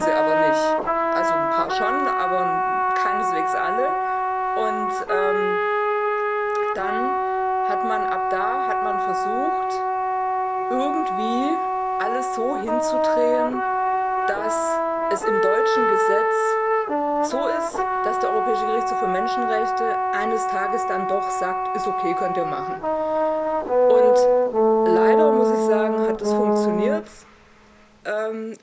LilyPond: \new Staff \with { instrumentName = "trombone" } { \time 4/4 \tempo 4 = 71 dis'4 e'4 fis'2~ | fis'2 gis'2 | fis'1~ | fis'2. dis'4 |
fis'4 e'4 a'2 | d'8 e'8 fis'2.~ | fis'2. dis'4 | b4 a2 gis4 | }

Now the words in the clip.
sie aber nicht. Also ein paar schon, aber keineswegs alle. Und ähm, dann hat man ab da hat man versucht, irgendwie alles so hinzudrehen, dass es im deutschen Gesetz so ist, dass der Europäische Gerichtshof für Menschenrechte eines Tages dann doch sagt, ist okay, könnt ihr machen. Und leider muss ich sagen, hat das funktioniert. Ähm,